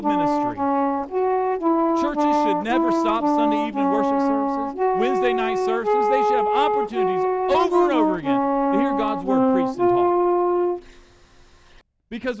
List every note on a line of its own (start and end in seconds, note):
0.00 0.53 D4
0.53 1.06 C#4
1.08 1.57 F#4
1.57 2.10 E4
2.11 2.64 D4
2.66 3.17 E4
3.17 3.69 D4
3.69 4.73 C#4
4.73 5.79 F#4
5.81 6.87 G#4
6.90 7.67 F#4
7.67 7.89 F4
7.89 8.16 D#4
8.19 9.23 C#4
9.23 9.75 C4
9.75 10.80 F4